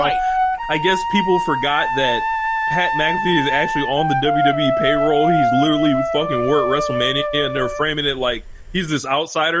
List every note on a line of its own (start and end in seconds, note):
0.00 0.57 F#5
0.57 1.67 A#5
1.67 3.93 A5
3.95 4.23 G5
4.24 4.51 F5
4.51 5.08 E5
5.08 5.64 F5
5.64 6.19 E5
6.19 7.88 D5